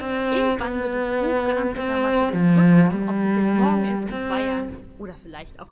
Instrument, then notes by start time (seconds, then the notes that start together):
cello
0.00 C4
0.59 B3
1.76 C4
2.33 F3
2.90 G3
4.10 C4